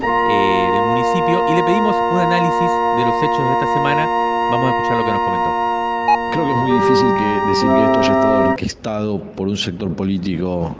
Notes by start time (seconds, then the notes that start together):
0.00 A#3 F4 D5 A#5
6.64 G3 G4
7.60 C4 E5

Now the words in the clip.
eh, del municipio, y le pedimos un análisis de los hechos de esta semana. Vamos a escuchar lo que nos comentó. Creo que es muy difícil decir que esto haya estado orquestado por un sector político